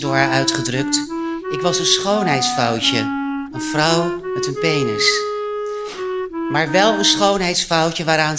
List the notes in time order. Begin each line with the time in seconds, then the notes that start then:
0.00 E4
0.71 D4
1.06 E4
1.40 F#4
2.08 B3
2.79 C#4
3.50 D#4
3.85 F4
4.20 F#4
4.52 G#4
5.93 F#4
6.29 E4
6.62 D#4